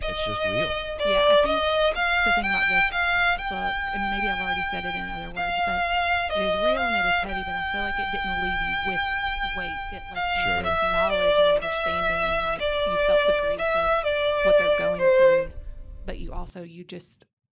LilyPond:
\new Staff \with { instrumentName = "violin" } { \time 4/4 \tempo 4 = 124 dis''2 d''4 dis''4 | f''4 g''4 f''4 g''4~ | g''2. f''4~ | f''4 dis''4 f''4 g''4~ |
g''1~ | g''4 f''4 e''4 d''4 | e''2 d''2 | e''4 d''2 c''4 | }